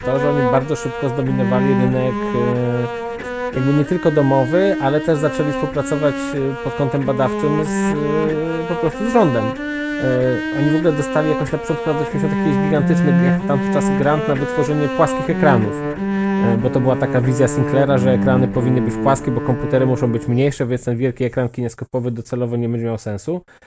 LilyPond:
\new Staff \with { instrumentName = "cello" } { \time 4/4 \tempo 4 = 94 b4 ais4 g4 gis4 | ais4 b8 cis'8 dis'2 | c'4 cis'4 ais4 gis4 | g8 gis8 ais4 c'4 d'4 |
dis'4 c'4 ais4 g4 | f4 g4 a8 b8 c'4 | fis8 d8 g4 cis4 d4 | g,4 a,4 d2 | }